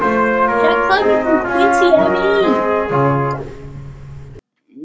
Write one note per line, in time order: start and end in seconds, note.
0.00 0.47 A3
0.00 0.95 F4
0.00 0.47 C5
0.00 0.48 C5
0.47 0.96 A#3
0.47 0.96 A#4
0.47 0.96 C#5
0.95 1.46 C4
0.95 1.44 D#4
0.95 1.24 G#4
0.95 1.46 D#5
1.24 1.44 F#4
1.44 2.41 C#4
1.44 1.96 C#4
1.44 1.92 F4
1.44 1.95 F5
1.96 2.45 F#3
1.96 2.42 A#4
1.96 2.88 D#5
2.41 2.90 G#3
2.41 2.89 C4
2.41 3.39 G#4
2.88 3.38 C#3
2.88 3.39 F4
2.88 3.37 C#5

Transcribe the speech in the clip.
Jack Klugman from Quincy M.E. don't know.